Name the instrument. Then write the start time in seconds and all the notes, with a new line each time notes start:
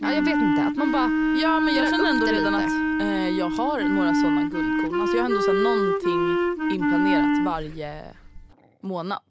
clarinet
0.00 D4
0.74 D#4
3.78 D4
4.50 D#4
4.90 F4
5.27 G4
6.00 F4
6.56 D#4
6.78 D4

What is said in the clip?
Ja, jag vet inte, att man bara... Ja men jag känner ändå redan lite. att eh, jag har några sådana guldkorn. Alltså jag har ändå så här, någonting inplanerat varje månad.